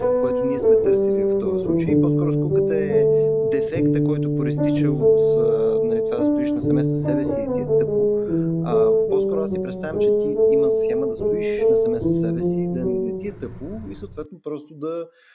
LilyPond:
\new Staff \with { instrumentName = "tuba" } { \time 4/4 \tempo 4 = 145 b4. a8 g4. fis8 | e8 d4. g4 a4~ | a4 d2 d'8 d8 | a2. d'4 |
d4 d'8 cis'8 b8 a8 gis4 | e4 a4 g4 fis4 | gis4 a2 gis4 | a4 e4 f4 fis4 | }